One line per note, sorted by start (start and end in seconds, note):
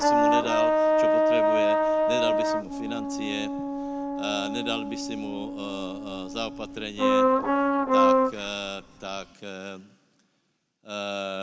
0.00 0.44 D4
0.45 2.63 D#4
2.63 6.98 C#4
6.98 7.42 C4
7.45 7.87 C#4
7.87 8.31 C4